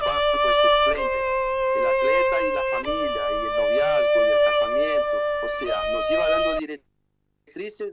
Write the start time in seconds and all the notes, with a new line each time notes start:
0.00 D5
0.96 C5
2.84 D5
5.65 D#5